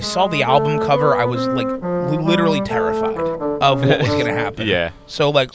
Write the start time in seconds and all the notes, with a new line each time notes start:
0.00 G#3
0.44 A3
0.89 B3
1.33 C4
1.81 F3
2.23 G3
2.67 A3
3.14 E3
3.38 D3
3.58 C#3
4.04 D3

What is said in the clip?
saw the album cover, I was like li- literally terrified of what was going to happen. Yeah. So like